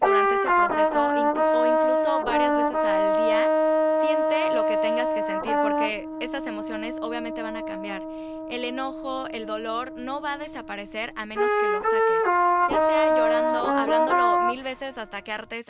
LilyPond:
\new Staff \with { instrumentName = "trombone" } { \time 4/4 \tempo 4 = 132 g'4 f'8 dis'8 d'4 dis'4~ | dis'4 d'4 dis'2~ | dis'1 | d'4 dis'2.~ |
dis'1~ | dis'1~ | dis'4 gis'4 a'4 f'4 | dis'2 cis'8 dis'8 f'4 | }